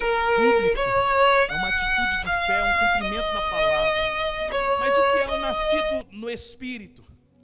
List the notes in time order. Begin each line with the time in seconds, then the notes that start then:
0.00 A#4
0.75 C#5
1.48 F#5
2.25 F5
3.00 D#5
4.51 C#5
5.28 D#5